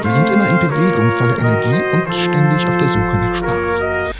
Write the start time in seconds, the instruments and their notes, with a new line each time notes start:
0.00 double bass A3, horn C4, trumpet C5 F5
0.69 double bass A#3, horn F4, trumpet A#4 C#5
1.39 double bass D#3, horn F#4, trumpet D#5
1.71 trumpet C5
2.05 double bass F3, horn F4, trumpet A4 C5
3.41 double bass A#3, trumpet A#4 C#5
3.77 horn F#4, trumpet D#5